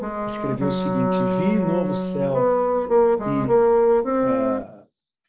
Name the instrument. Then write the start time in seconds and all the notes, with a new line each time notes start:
bassoon
0.00 G#3
0.59 F#3
2.32 B3
2.88 A#3
3.18 G#3
3.47 A#3
4.03 C4